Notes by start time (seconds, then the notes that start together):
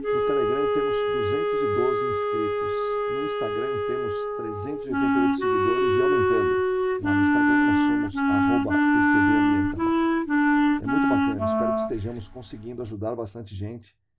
0.00 G#4
4.88 C#4
5.38 F#4
7.01 D4
8.13 C#4
8.66 D4
9.75 E4
10.25 D4
10.83 C#4
11.36 A3